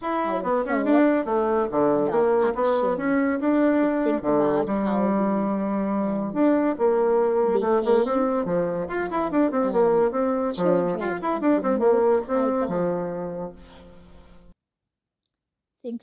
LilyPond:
\new Staff \with { instrumentName = "bassoon" } { \time 4/4 \tempo 4 = 142 e'4 b8 cis'8 d'4 a4 | d4 ais4 b4 cis'4 | d'2 d4 g4~ | g2. d'4 |
ais2 a8 ais8 c'4 | f4 f'8 e'8 d'8 c'8 ais4 | c'4 f4 f'8 e'8 d'8 c'8 | ais4 c'4 f2 | }